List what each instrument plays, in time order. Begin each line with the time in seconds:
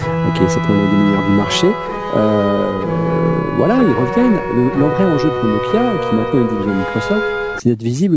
0.00 double bass E3, cello G#4, saxophone B4, oboe E5
1.41 double bass F#3
1.90 double bass G#3, oboe D#5
2.83 double bass E3, oboe C#5
3.81 double bass F#3, cello F#4, saxophone A#4
4.74 double bass B2, saxophone B4, oboe D#5
5.70 double bass A#3
6.66 double bass G#3, cello G#4, oboe F5